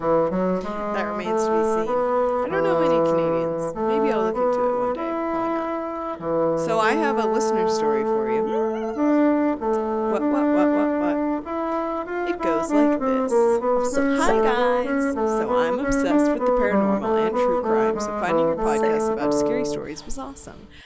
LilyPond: \new Staff \with { instrumentName = "bassoon" } { \time 4/4 \tempo 4 = 97 e8 fis8 gis4 a4 b4 | e2 a4 b4 | e'2 e4 a4~ | a2~ a8 d'4 a8~ |
a8 d'2 e'4 f'8 | e'8 d'8 c'8 ais8 b8 cis'8 a8 b8 | cis'8 a8 b8 cis'8 d'8 b8 g8 a8 | b8 a8 gis8 e8 a4 d4 | }